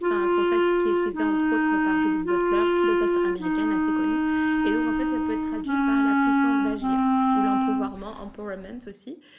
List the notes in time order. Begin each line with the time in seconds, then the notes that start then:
0.00 F4
1.12 D#4
2.24 F4
3.38 D#4
5.64 C#4
6.78 C4